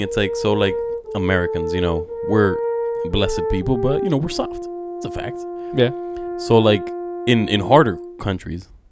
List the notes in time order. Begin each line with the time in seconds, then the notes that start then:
0.00 A#4
1.04 A4
2.07 A#4
3.10 A4
3.61 G4
4.13 F4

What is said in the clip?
It's like so like Americans, you know, we're blessed people, but you know we're soft. It's a fact. Yeah. So like in in harder countries